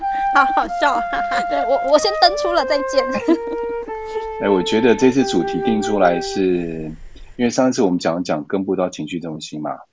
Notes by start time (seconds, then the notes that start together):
0.00 G5
0.67 F5
1.93 D#5
2.23 D5
2.57 C5
3.20 A#4
3.86 A4
5.17 G4